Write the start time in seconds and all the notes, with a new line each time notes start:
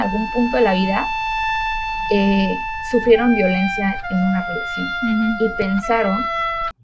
0.00 A5
3.13 G5
4.03 F5
5.82 E5